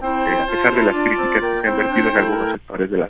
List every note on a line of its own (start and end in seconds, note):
0.00 0.47 C4
0.00 0.47 E4
0.00 0.92 C5
0.00 0.46 G5
0.46 0.70 F4
0.46 1.64 F4
0.46 1.39 A5
0.72 0.92 E4
0.92 1.15 D4
0.92 1.62 D5
1.17 1.40 C4
1.40 1.63 A#3
1.40 2.55 G5
1.64 2.12 C4
1.64 1.87 E4
1.64 2.31 C5
1.87 2.10 D4
2.11 2.55 A3
2.11 2.55 E4
2.31 2.54 A#4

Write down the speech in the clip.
eh, a pesar de las críticas que se han vertido en algunos sectores de la